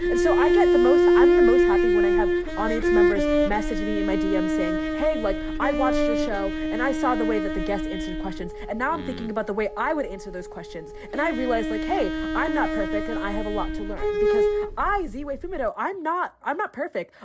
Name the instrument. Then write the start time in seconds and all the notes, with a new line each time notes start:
viola
0.00 F4
2.46 D#4
2.82 F4
3.15 D4
3.52 D#4
5.60 D4
6.32 D#4
8.39 G#4
11.14 D#4
13.97 G#4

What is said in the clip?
And so I get the most, I'm the most happy when I have audience members message me in my DM saying, hey, like, I watched your show and I saw the way that the guests answered questions. And now I'm mm. thinking about the way I would answer those questions. And I realized like, hey, I'm not perfect and I have a lot to learn because I, Ziwe Fumudoh, I'm not, I'm not perfect.